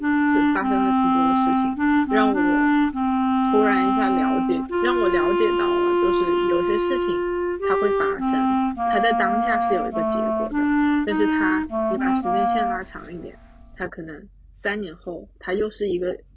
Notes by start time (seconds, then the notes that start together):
0.00 D4
0.60 C4
1.76 D4
2.06 C4
2.33 D4
2.92 C4
4.69 F4
7.59 G4
8.16 C4
8.75 A#3
9.91 A3
10.50 D4
11.06 D#4
11.68 A3
11.96 C4
12.21 A#3